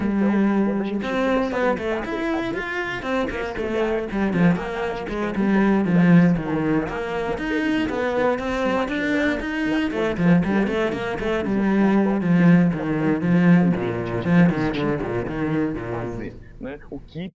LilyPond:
\new Staff \with { instrumentName = "cello" } { \time 4/4 \tempo 4 = 118 g2 c'4 b8 a8 | e'4 f'4 c'8 ais8 a4 | g8 f8 ais4 gis8 g4 f8~ | f8 dis4 ais4 dis'4 b8~ |
b8 c'4 d'4 dis'4 a8 | f8 g8 a8 ais8 a8 g4. | f4 dis4 f4 ais,4 | f8 dis8 d8 ais,8 dis4 ais,4 | }